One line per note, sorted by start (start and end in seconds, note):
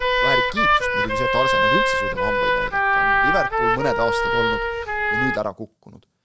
0.00 0.52 B4
0.56 0.80 D5
0.80 1.07 B4
1.08 2.16 C5
2.16 2.70 B4
2.71 3.50 G4
3.50 3.77 A4
3.78 4.86 A#4
4.86 5.38 G#4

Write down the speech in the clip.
väärib kiitust muidugi see, et Arsenal üldse suudab hambaid näidata, on Liverpool mõned aastad olnud ja nüüd ära kukkunud